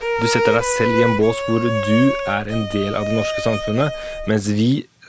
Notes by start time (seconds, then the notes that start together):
0.00 A#4
0.59 B4
1.22 C#5
2.48 D#5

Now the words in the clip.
Du setter deg selv i en bås hvor du er en del av det norske samfunnet, mens vi